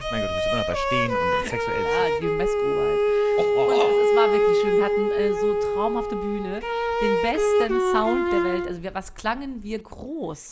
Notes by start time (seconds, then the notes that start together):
0.00 D#5
0.74 C#5
1.08 B4
1.50 A#4
2.21 G#4
6.61 A#4
7.35 G#4
7.69 F#4
8.04 F4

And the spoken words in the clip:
Mein Gott, du bist immer noch bei Stehen und, und sexuell. Ja, die Messgrube halt. Und es, es war wirklich schön. Wir hatten äh, so traumhafte Bühne, den besten Sound der Welt. Also wir, was klangen wir groß?